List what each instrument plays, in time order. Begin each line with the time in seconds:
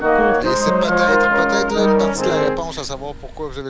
0.00 bassoon D#3, clarinet A#3, oboe F#4, flute D#5
0.25 flute C#5
0.43 clarinet G#3, bassoon G#3, oboe D#4, flute C5
0.64 bassoon F#3
0.85 bassoon F3, oboe F4, flute C#5
1.06 bassoon D#3, flute C5
1.29 bassoon C#3, flute A#4
1.72 bassoon D#3, clarinet G3, oboe D#4
1.96 oboe C#4
2.13 bassoon G#2, clarinet D#3, oboe C4, flute G#4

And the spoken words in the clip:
côté. Et c'est peut-être peut-être là une partie de la réponse à savoir pourquoi vous avez